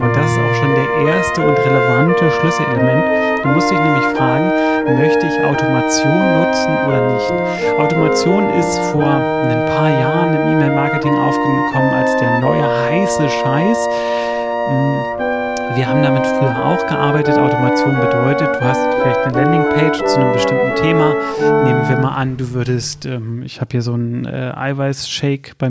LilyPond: <<
  \new Staff \with { instrumentName = "trumpet" } { \time 4/4 \tempo 4 = 87 d''4. dis''8 f''4 d''4 | dis''4 f''4 g''4 gis''4 | g''2 f''2~ | f''4 g''2~ g''8 f''8 |
ais''4 a''4 ais''2~ | ais''2 g''2~ | g''4 fis''2 g''4 | fis''4 e''2 fis''4 | }
  \new Staff \with { instrumentName = "horn" } { \time 4/4 ais'2 c''4 ais'4~ | ais'8 a'8 ais'2.~ | ais'4 c''2 ais'4~ | ais'1~ |
ais'4 c''4 d''2~ | d''2. c''4 | ais'8 a'4 b'8 cis''4 b'4 | a'4 b'4 a'2 | }
  \new Staff \with { instrumentName = "trombone" } { \time 4/4 f'1 | dis'4 f'4 dis'4 ais4 | dis'2. d'8 c'8 | d'4 dis'2. |
f'4 dis'4 f'2~ | f'2. dis'4 | e'4 d'4 cis'4 d'8 e'8 | fis'8 e'8 d'8 cis'16 b16 cis'4 a4 | }
  \new Staff \with { instrumentName = "tuba" } { \time 4/4 ais,4 ais4 a4 ais4 | c'4 d'4 dis'4 d'4 | dis'4 c'4 gis8 f8 ais8 gis8 | g8 f8 dis2 dis'4 |
d'4 c'4 ais2~ | ais2 b4 c'4 | cis'4 d'4 ais4 b8 cis'8 | d'4 g4 a4 d4 | }
>>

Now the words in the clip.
Und das ist auch schon der erste und relevante Schlüsselelement. Du musst dich nämlich fragen, möchte ich Automation nutzen oder nicht? Automation ist vor ein paar Jahren im E-Mail-Marketing aufgekommen als der neue heiße Scheiß. Wir haben damit früher auch gearbeitet. Automation bedeutet, du hast vielleicht eine Landingpage zu einem bestimmten Thema. Nehmen wir mal an, du würdest, ähm, ich habe hier so einen äh, Eiweißshake bei